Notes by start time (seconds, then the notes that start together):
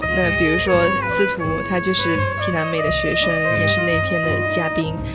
0.01 D#5
0.67 C#5
1.01 B4
1.39 C#5
2.77 D#5